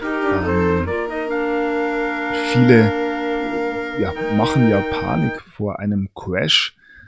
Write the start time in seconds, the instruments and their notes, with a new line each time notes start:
0.00 bassoon D#4, clarinet D#4, viola G4, trumpet A#4
0.21 bassoon D4
0.42 bassoon C4, viola A4, trumpet C5
0.84 bassoon A#3, clarinet F4, viola A#4, trumpet D5
1.07 clarinet D#4, trumpet D#5
1.26 clarinet D4, trumpet F5
4.11 bassoon D#3, clarinet D#4, trumpet G5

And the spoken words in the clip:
Ähm, viele äh, ja, machen ja Panik vor einem Crash